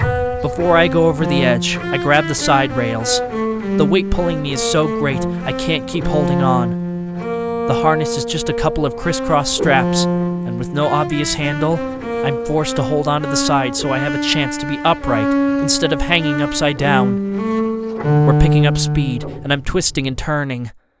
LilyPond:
\new Staff \with { instrumentName = "double bass" } { \time 4/4 \tempo 4 = 100 b4 c'4 f4 f'8 e'8 | d'8 c'8 b8 a8 g4 c'8 ais8 | a8 f8 c'4 f2 | ais2. c'4 |
f2 f'8 e'8 d'8 c'8 | ais4 c'4 cis'4 d'4~ | d'4 cis'2 d'4 | g4 a4 d2 | }